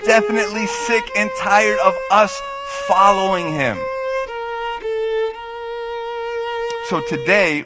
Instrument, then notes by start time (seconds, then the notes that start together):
violin
0.00 G#4
0.53 A#4
1.08 C5
2.12 C#5
3.73 C5
4.27 A#4
4.82 A4
5.33 A#4